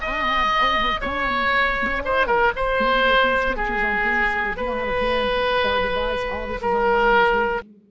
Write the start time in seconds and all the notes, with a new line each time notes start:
0.00 D#5
1.00 C#5
2.04 C5
2.26 A#4
2.56 C5
3.56 G#4
4.56 B4
6.61 A#4